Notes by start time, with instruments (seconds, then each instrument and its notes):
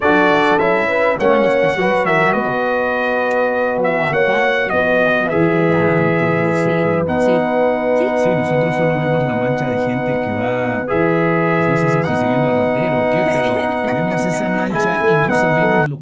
0.00 tuba D4, trombone F#4, horn A4, trumpet D5
0.58 tuba C#4, trombone E4, trumpet E5
0.88 horn B4
1.18 tuba A#3, trombone C#4, horn C#5, trumpet F#5
1.75 tuba F#3, trombone F#4, horn B4
2.05 horn A#4, trumpet E5
2.32 tuba B3, horn B4, trumpet D#5
3.83 trumpet E5
4.11 tuba A#3, horn C#5, trumpet F#5
4.69 tuba B3, horn B4, trumpet D#5
5.29 tuba E3, trombone G#4, trumpet E5
7.06 tuba B3, trombone D#4, trumpet F#5
10.87 tuba E3, trombone G#4, trumpet E5
12.03 tuba B3, trombone D#4, trumpet F#5
14.71 tuba G#3, trombone E4, trumpet G#5
15.00 tuba A3
15.27 tuba B3, trombone D#4, trumpet F#5
15.59 horn A4